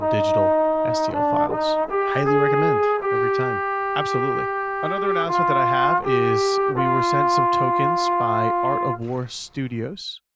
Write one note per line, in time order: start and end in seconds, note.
0.00 1.12 D#4
1.12 1.50 D4
1.51 1.88 D#4
1.89 2.25 G4
2.25 3.00 G#4
3.01 5.26 G4
5.27 6.02 F4
6.03 6.76 G4
6.76 9.01 F4